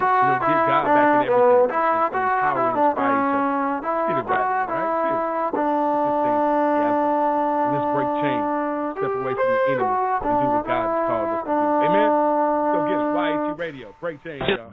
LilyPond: \new Staff \with { instrumentName = "trombone" } { \time 4/4 \tempo 4 = 141 fis'4 e'4 d'4 b4 | e'4 fis'4 e'8 d'8 cis'4~ | cis'4 e'4 fis'4 e'4~ | e'4 d'2.~ |
d'1~ | d'4 g'4 c''4 fis'4 | d'4 e'2 d'4~ | d'1 | }